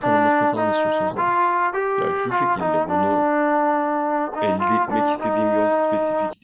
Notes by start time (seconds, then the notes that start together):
0.02 D4
0.56 D#4
1.17 F4
1.73 G4
2.30 F4
2.60 D#4
2.87 D4
4.34 D#4
4.59 F4
4.89 D4
5.19 D#4